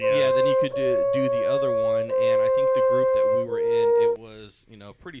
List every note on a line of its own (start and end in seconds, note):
0.00 0.69 C5
0.71 2.08 C#5
2.08 3.46 C5
3.48 4.16 A#4